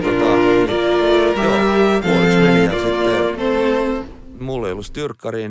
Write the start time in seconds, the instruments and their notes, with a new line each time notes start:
0.00 cello A#2, viola D4, violin F4 A#4
0.67 cello A#3, viola F4, violin A#4 D5
0.99 cello A3
1.34 cello G3, viola G4, violin E5
2.01 cello F3, viola C4, violin A4 F5
2.69 viola A#3, cello A#3, violin F4 D5
3.33 cello A3, viola C4, violin A4 C5